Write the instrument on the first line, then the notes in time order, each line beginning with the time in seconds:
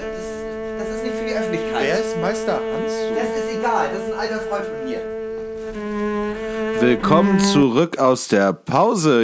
cello
0.00 A3
5.74 G#3
6.35 A3
7.02 G3